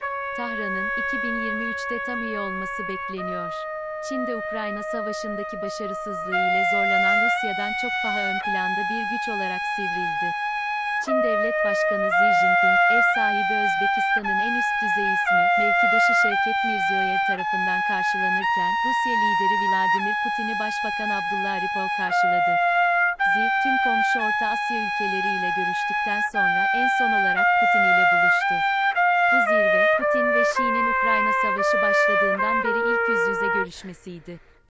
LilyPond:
\new Staff \with { instrumentName = "trumpet" } { \time 4/4 \tempo 4 = 57 cis''2. dis''4~ | dis''2 f''4 fis''4 | gis''2~ gis''8 dis''4 f''8~ | f''8 g''4 gis''4 f''4 g''8~ |
g''8 gis''4 ais''4. gis''4~ | gis''4 f''4 g''4 gis''4~ | gis''4 g''4 f''4 g''8 f''8 | dis''8 d''8 c''4 d''8. c''16 ais'4 | }